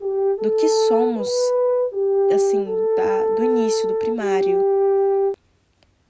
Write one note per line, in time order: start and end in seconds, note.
0.00 0.37 G4
0.37 1.14 A4
1.15 1.92 B4
1.92 2.65 G4
2.65 4.19 A4
4.19 5.34 G4